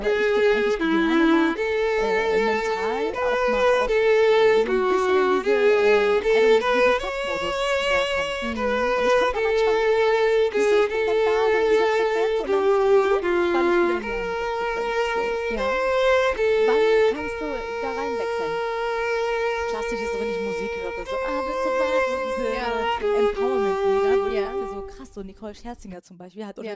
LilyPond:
\new Staff \with { instrumentName = "violin" } { \time 4/4 \tempo 4 = 77 gis'4 e'4 a'2 | b'4 a'4 fis'4 gis'4 | a'8 b'8 cis''2 b'4 | a'4. gis'8 a'2 |
g'4 f'4 ais'2 | c''4 a'4 ais'2~ | ais'2. c''4~ | c''4 ais'8 gis'8 g'2 | }